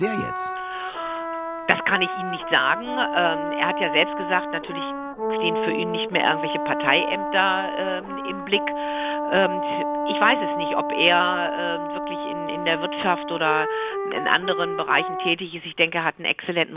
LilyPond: \new Staff \with { instrumentName = "trombone" } { \time 4/4 \tempo 4 = 125 fis'2 e'2 | fis'4 e'4 d'2~ | d'4.~ d'16 cis'4 a4~ a16~ | a8. d'2.~ d'16~ |
d'8. cis'4 d'2~ d'16~ | d'1~ | d'1 | a'4 g'8 fis'8 g'4 fis'4 | }